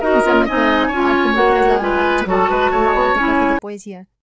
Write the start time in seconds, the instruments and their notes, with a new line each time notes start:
0.00 bassoon D#4, clarinet F#4, oboe A#4, flute D#5
0.23 bassoon C#4, clarinet F4
0.45 bassoon C4, clarinet D#4, oboe D#5, flute G#5
0.87 bassoon C#4, clarinet F4, oboe C#5
1.33 bassoon A#3, clarinet F#4, flute F#5
1.78 bassoon G#3, clarinet F4, oboe B4, flute G#5
2.25 bassoon F#3, clarinet F#4, oboe A4, flute A5
2.49 bassoon G#3, oboe B4
2.70 bassoon A3, oboe C#5
2.94 bassoon B3
3.13 bassoon C#4, clarinet E4, flute G#5